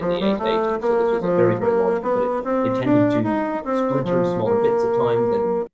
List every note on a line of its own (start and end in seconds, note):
0.00 0.20 F3
0.20 0.38 G3
0.38 0.78 A3
0.81 1.20 A#3
1.20 1.60 F3
1.60 2.00 A#3
2.02 2.42 B3
2.44 2.84 C4
2.84 3.23 D4
3.23 3.64 D#4
3.64 4.04 C4
4.04 4.44 F3
4.44 5.66 A#3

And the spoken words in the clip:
in the 880s. So this was a very, very large group, but it, it tended to splinter in smaller bits at times, then